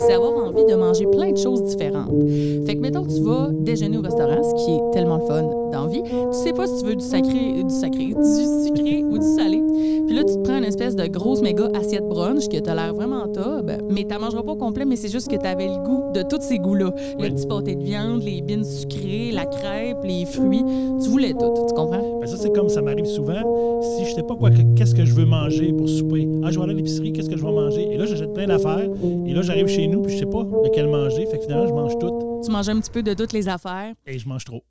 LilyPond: \new Staff \with { instrumentName = "tuba" } { \time 4/4 \tempo 4 = 59 ais8 a8 g4 d4 dis4 | ais2 b4 c'4 | d'4 dis'4 g4 gis4~ | gis2. cis'4~ |
cis'4 cis2 cis'4 | c'4 ais4 gis4 ais4 | ais,4 dis2 gis4 | g8 f8 g4 a4 ais4 | }